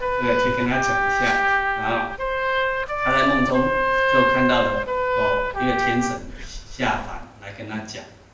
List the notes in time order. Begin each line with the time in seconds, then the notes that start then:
0.00 B4
0.71 G4
2.18 C5
2.88 D5
3.53 C5
4.86 B4
5.53 G4